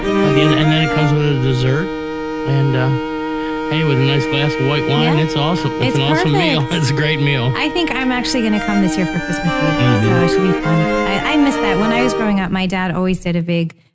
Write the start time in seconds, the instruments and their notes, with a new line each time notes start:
0.00 cello G3, viola D#4, violin G4 D#5
0.31 cello D#3
0.61 cello A#3, violin A#4 F5
0.88 viola D4
1.18 cello D#3, viola D#4, violin G5
8.25 cello D#4
8.53 violin F5
8.84 violin G5
9.16 cello D4
9.44 cello C4, viola D4, violin D5
9.75 cello B3
9.99 cello C4, viola D#4, violin G4
10.34 cello A#3
10.60 cello G#3, violin C5 F5
11.18 cello A#3, viola D4, violin A#4
11.49 violin D#5
11.78 cello D#3, viola G4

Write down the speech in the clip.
by the end, and then it comes with a dessert, and uh, hey, with a nice glass of white wine, Yeah. it's awesome. It's, It's an awesome meal. It's a great meal. I think I'm actually going to come this year for Christmas Eve, Mhm. so it should be fun. I, I miss that. When I was growing up, my dad always did a big